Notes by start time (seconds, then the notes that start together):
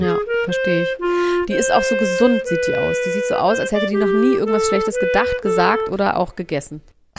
0.00 G#4
0.26 A#4
0.47 C5
0.99 F4
1.48 C5
2.45 B4
3.46 C5
3.72 D5
3.91 G4
4.43 A4
4.92 B4
5.42 A4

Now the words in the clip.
Ja, verstehe ich. Die ist auch so gesund, sieht die aus. Die sieht so aus, als hätte die noch nie irgendwas Schlechtes gedacht, gesagt oder auch gegessen.